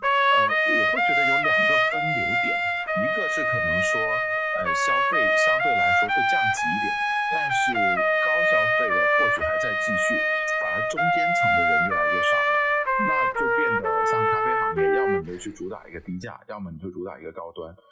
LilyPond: \new Staff \with { instrumentName = "trumpet" } { \time 4/4 \tempo 4 = 126 cis''4 dis''4 f''4 dis''4 | f''2 dis''2~ | dis''4.~ dis''16 cis''4 dis''4 f''16~ | f''8. g''4 gis''2 g''16~ |
g''16 f''8 dis''2 d''4 dis''16~ | dis''2. f''4~ | f''4 d''2 c''4 | ais'4 a'2 g'4 | }